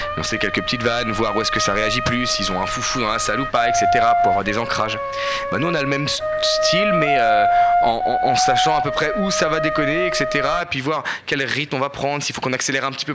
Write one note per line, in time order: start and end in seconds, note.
0.00 3.53 D#5
3.53 4.41 F5
4.44 6.18 C#5
6.18 7.04 D#5
7.04 7.93 F5
7.98 8.84 F#5
8.84 10.60 D#5